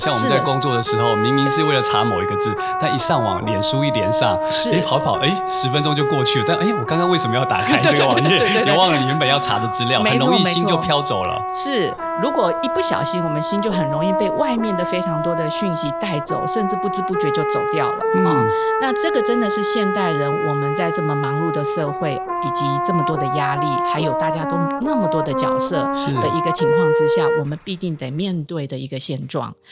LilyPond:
\new Staff \with { instrumentName = "trombone" } { \time 4/4 \tempo 4 = 70 fis'4 gis'2 fis'8 e'8 | dis'2 fis'4 gis'4 | fis'1~ | fis'2 e'2 |
dis'4 e'2 fis'4 | gis'4 a'4 gis'2~ | gis'4. fis'8 f'4 fis'8 f'8 | dis'8 cis'8 dis'8 c'8 cis'8 f'8 ais'4 | }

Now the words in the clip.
像我们在工作的时候，明明是为了查某一个字，但一上网，脸书一连上，哎，跑跑，哎，十分钟就过去了。但哎，我刚刚为什么要打开这个网页？也忘了你原本要查的资料，很容易心就飘走了。是，如果一不小心，我们心就很容易被外面的非常多的讯息带走，甚至不知不觉就走掉了啊、嗯哦。那这个真的是现代人，我们在这么忙碌的社会。以及这么多的压力，还有大家都那么多的角色的一个情况之下，我们必定得面对的一个现状。